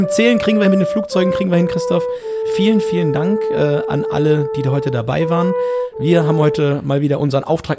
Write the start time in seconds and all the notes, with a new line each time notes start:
0.00 D5
1.10 C5
1.49 B4
2.21 A4
5.18 B4
5.92 A4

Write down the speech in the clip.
dem Zählen kriegen wir hin, mit den Flugzeugen kriegen wir hin, Christoph. Vielen, vielen Dank äh, an alle, die da heute dabei waren. Wir haben heute mal wieder unseren Auftrag